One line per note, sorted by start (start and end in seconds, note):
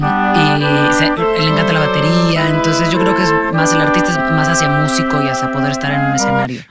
0.00 0.58 G3
0.00 0.57 B3
0.00 0.59 D4
0.00 0.59 G4
0.58 1.15 B3
0.58 1.17 D4
0.58 1.18 G4
0.58 1.16 D5
1.15 1.45 A3
1.15 2.34 A4
1.15 2.35 C5
1.15 1.75 E5
1.48 1.76 G3
1.76 2.35 F#3
1.76 2.35 D5
2.35 2.93 G#3
2.35 3.53 E4
2.35 2.94 B4
2.35 2.93 E5
2.93 3.53 A3
2.93 3.52 A4
2.93 3.52 C5
3.52 4.10 B3
3.52 4.12 D4
3.52 5.86 G4
3.52 4.11 D5
4.10 5.86 C4
4.10 6.45 C4
4.10 5.89 E5
5.86 6.16 G#3
5.86 6.15 G#4
5.86 6.45 F5
6.17 6.45 G3
6.17 6.45 A#4